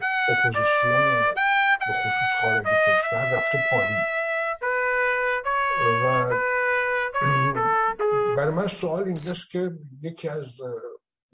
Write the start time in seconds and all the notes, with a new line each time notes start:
0.00 F#5
0.54 D5
1.35 G5
1.80 F#5
2.64 D#5
3.02 E5
4.61 B4
5.44 C#5
6.30 B4
7.13 C#5
7.55 A4
7.99 G#4